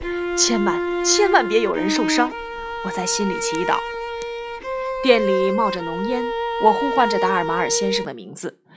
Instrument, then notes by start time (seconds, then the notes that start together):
violin
0.02 F4
1.74 D#4
2.30 A#4
4.63 C5
5.77 A#4